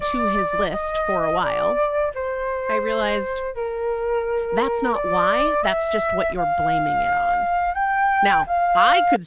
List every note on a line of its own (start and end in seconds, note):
0.00 0.68 D5
0.70 1.41 D#5
1.42 2.12 D5
2.14 3.55 C5
3.55 4.94 A#4
4.94 5.62 D5
5.62 6.33 E5
6.36 7.74 F5
7.74 8.44 G5
8.46 9.16 F5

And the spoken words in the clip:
to his list for a while, I realized that's not why, that's just what you're blaming it on. Now, I could